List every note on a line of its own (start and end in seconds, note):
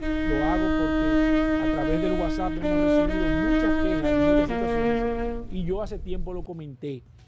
0.00 2.60 D#4
2.62 3.08 D4
3.08 4.02 D#4
4.03 4.48 D4
4.48 5.42 A#3